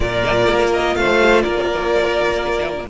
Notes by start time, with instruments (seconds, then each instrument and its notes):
0.00 cello A#2, viola F4, violin A#4 D5
0.48 cello A#3
0.72 violin D#5
0.95 cello A3, violin C5 F5
1.41 cello A#3, violin A#4 D5